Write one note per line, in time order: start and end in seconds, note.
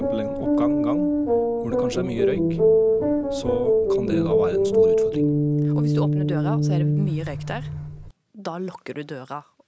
0.00 0.43 C#4
0.43 1.26 D4
1.26 1.69 A#3
1.71 1.92 B3
1.94 2.16 F#3
2.17 2.35 G3
2.35 2.57 E3
2.58 3.00 A3
3.01 3.22 D4
3.22 3.43 C#4
3.45 3.64 B3
3.64 3.85 A3
3.85 4.06 G3
4.08 4.29 E3
4.29 4.50 A3
4.51 4.71 G3
4.71 5.12 A3
5.12 7.05 D3